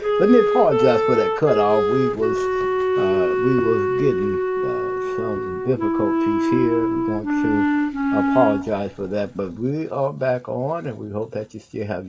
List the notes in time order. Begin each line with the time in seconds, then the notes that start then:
0.00 G#4
0.67 A4
1.43 G#4
2.19 F#4
5.77 E4
7.22 D4
7.91 C#4